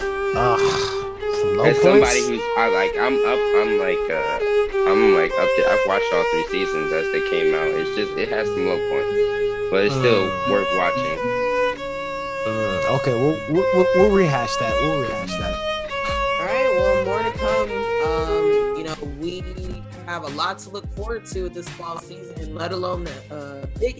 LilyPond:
\new Staff \with { instrumentName = "violin" } { \time 4/4 \tempo 4 = 102 g'2 gis'2 | ais'4 gis'2 ais'8 gis'8 | g'4 c''4 ais'4 g'4~ | g'2 gis'2~ |
gis'4 cis''2 b'4 | cis''2. c''4 | cis''2 dis''4 cis''4 | c''4 ais'8 c''8 ais'4 gis'4 | }